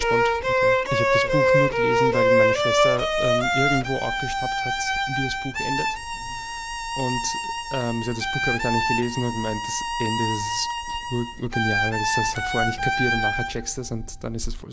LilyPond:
\new Staff \with { instrumentName = "violin" } { \time 4/4 \tempo 4 = 141 ais'4 c''4 cis''4 c''4 | ais'4 c''4 d''4 dis''4 | f''4 g''2.~ | g''4 a''4 ais''2~ |
ais''2.~ ais''16 g''8.~ | g''16 a''4 ais''2~ ais''8.~ | ais''2. g''4 | a''4 fis''4 g''2 | }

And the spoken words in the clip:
gespannt, wie der. Ich habe das Buch nur gelesen, weil meine Schwester ähm, irgendwo aufgeschnappt hat, wie das Buch endet. Und ähm, sie hat das Buch, glaube ich, gar nicht gelesen und gemeint, das Ende das ist ur, urgenial, weil das das halt vorher nicht kapiert und nachher checkst du es und dann ist es voll